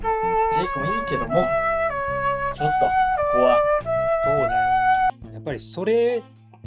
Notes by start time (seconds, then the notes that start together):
0.03 A4
0.62 C#5
1.29 E5
1.89 C#5
2.57 F#5
3.17 D5
3.85 E5
4.48 F#5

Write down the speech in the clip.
ジェイクもいいけども、ちょっと、ここは、そうだよ。やっぱりそれ